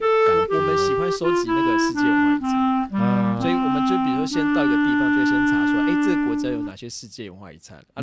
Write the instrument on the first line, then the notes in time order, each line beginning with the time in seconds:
clarinet
0.00 A4
0.48 G4
1.21 F4
1.45 E4
1.93 D4
2.39 C4
2.89 G3
3.38 C4
4.30 D4